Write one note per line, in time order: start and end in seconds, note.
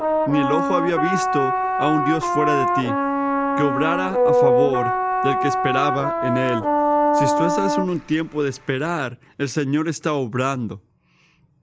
0.00 0.29 D#4
0.29 0.92 C#4
0.95 2.20 F#4
2.20 2.84 F4
2.85 4.11 C#4
4.11 4.73 B3
4.73 5.99 F#4
6.01 6.62 E4
6.62 7.88 D4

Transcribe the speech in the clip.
ni el ojo había visto a un Dios fuera de ti, que obrara a favor del que esperaba en él. Si tú estás en un tiempo de esperar, el Señor está obrando.